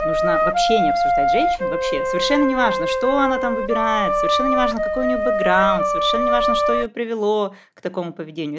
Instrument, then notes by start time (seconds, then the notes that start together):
flute
0.00 D#5
0.53 F5
1.58 C5
3.68 D5
4.75 D#5
5.78 D5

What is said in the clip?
Нужно вообще не обсуждать женщин, вообще. Совершенно не важно, что она там выбирает, совершенно не важно, какой у нее бэкграунд, совершенно не важно, что ее привело к такому поведению.